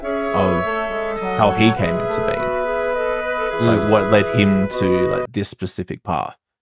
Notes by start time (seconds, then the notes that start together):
0.00 C#4 G#4 C#5 E5
0.32 B3
0.63 A3 A4
0.88 G#3
1.15 F#3 D#5
1.21 F#5
1.49 C#5
1.76 G#3 G#4 B4 E5
2.07 A3
2.34 B3 F#4
2.64 G#4
2.94 A4 D#5
3.22 B4
3.37 A4
3.49 E3 G#4 E5
4.70 B3 F#4 D#5